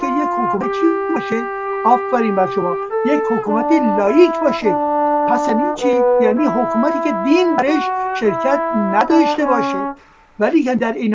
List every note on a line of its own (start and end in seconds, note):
0.00 0.58 F4
0.61 2.89 G4
2.89 3.46 A4
3.46 4.04 D4
4.06 4.62 E4
4.62 5.77 D4
5.79 6.35 B3
6.35 7.65 E4
7.66 8.23 F#4
8.24 9.08 E4
9.08 9.37 D4
9.38 9.96 C#4